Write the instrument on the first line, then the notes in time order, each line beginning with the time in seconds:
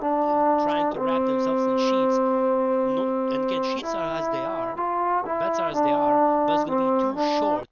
trombone
0.00 D4
0.97 C4
3.82 E4
4.77 F4
5.25 E4
5.73 D4
6.67 C4
7.14 D4